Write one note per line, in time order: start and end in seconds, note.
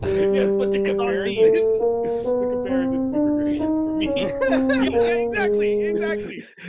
0.02 1.35 G3
1.35 1.79 A3
1.79 2.24 A#3
2.24 2.68 B3
2.68 3.12 C4
3.12 3.57 D4
3.59 4.04 D#4
4.04 4.47 C#4
4.47 4.91 C4
4.92 5.34 A#3
5.34 6.24 G#3